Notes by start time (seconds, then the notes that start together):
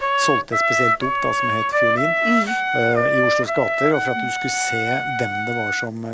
0.00 C#5
0.51 E5
1.00 C#5
1.72 D5
1.96 E5
2.46 F#5
2.95 D5
3.46 E5
3.92 F#5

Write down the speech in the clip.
solgte et spesielt dop da, som het fiolin, mm. uh, i Oslos gater. Og for at du skulle se hvem det var som